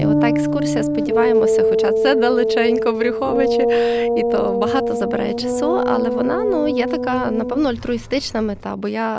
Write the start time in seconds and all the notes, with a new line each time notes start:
0.00 D4
1.07 A3
3.27 A#3
5.41 B3